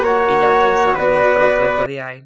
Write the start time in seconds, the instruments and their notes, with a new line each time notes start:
0.00 bassoon A#3, cello F#4, trumpet C#5, flute F#5
0.94 bassoon B3, trumpet B4, flute D5